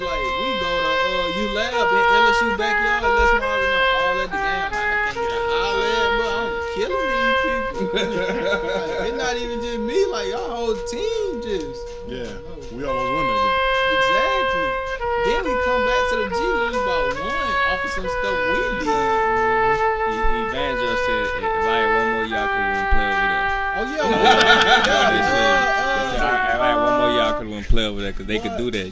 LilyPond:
\new Staff \with { instrumentName = "oboe" } { \time 4/4 \tempo 4 = 70 c''2 ais'4 gis'8 ais'8 | c''4 g'8 gis'8 ais'2 | c''4 ais'2.~ | ais'2. c''4~ |
c''4. ais'8 b'4 ais'8 b'8 | cis''4 b'4 a'2 | b'4 a'4 g'2 | a'4 g'4. fis'8 d'4 | }